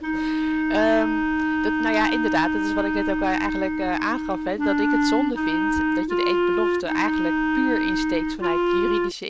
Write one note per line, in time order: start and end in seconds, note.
0.00 4.56 D#4
4.57 5.33 D4
5.33 6.07 D#4
6.07 6.83 F4
6.84 8.36 D#4
8.39 9.11 F4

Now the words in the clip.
Ehm, dat, nou ja, inderdaad, dat is wat ik net ook eigenlijk eh, aangaf. Hè, dat ik het zonde vind dat je de eetbelofte eigenlijk puur insteekt vanuit juridische